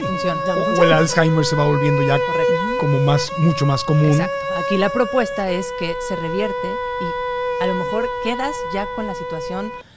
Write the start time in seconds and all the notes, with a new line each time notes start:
0.00 C#5
1.09 B4
3.28 C#5
5.46 B4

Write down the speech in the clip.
no funciona. Ya no O- o, el. Alzheimer se va volviendo ya Correcto. como más, mucho más común. Exacto. Aquí la propuesta es que se revierte y a lo mejor quedas ya con la situación